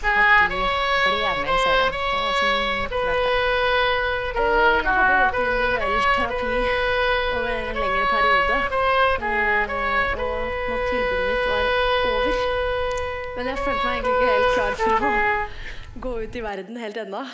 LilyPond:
\new Staff \with { instrumentName = "oboe" } { \time 4/4 \tempo 4 = 124 gis'4 cis''2 c''4 | cis''2 b'2~ | b'4 ais'4 fis'4 b'4 | cis''4 b'2. |
cis''2 c''4 gis'4 | cis''4 b'2.~ | b'1 | cis''4 b'4. a'8 gis'4 | }